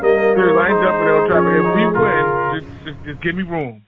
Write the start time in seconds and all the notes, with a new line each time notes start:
0.00 G3 A#3 A#4 D#5
0.35 C#5
0.65 G#3 D#4 G#4 C5
1.29 F3 C#4 C#5
1.63 D#4
1.94 C#3 F4 A#4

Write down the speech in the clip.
Seriously, I ain't jumping in on traffic. If we win, just just, just give me room.